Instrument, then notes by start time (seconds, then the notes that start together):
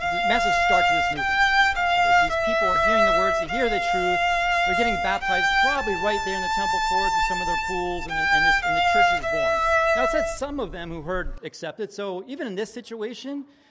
violin
0.00 F5
1.16 G5
1.75 F5
2.29 E5
3.48 F5
5.20 G5
5.77 A5
8.08 G5
8.62 F5
9.22 E5